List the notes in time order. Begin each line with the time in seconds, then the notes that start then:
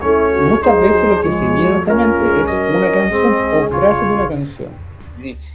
0.00 A3 C#4 E4 C#5
0.30 F#4
0.60 G#3 D#4 G#4 C5
0.91 F#3
1.22 F3 G#3 C#5
1.54 F#4
1.84 A#3 C#4 F4 A#4
2.18 G#3
2.46 F#3 A#4 D#5
3.09 G#3 C4 G#4
3.70 C#3 F4 C#5